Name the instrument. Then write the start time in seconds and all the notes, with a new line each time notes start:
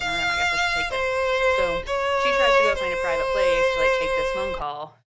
violin
0.00 F5
0.91 C5
1.86 C#5
2.75 C5